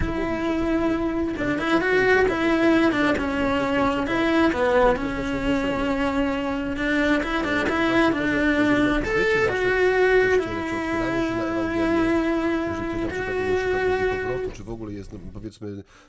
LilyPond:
\new Staff \with { instrumentName = "cello" } { \time 4/4 \tempo 4 = 133 e'2. d'8 e'8 | fis'4 e'4. d'8 cis'4~ | cis'4 e'4 b4 cis'4~ | cis'2. d'4 |
e'8 d'8 e'4 d'2 | a'4 fis'2 e'4~ | e'1~ | e'4 fis'2. | }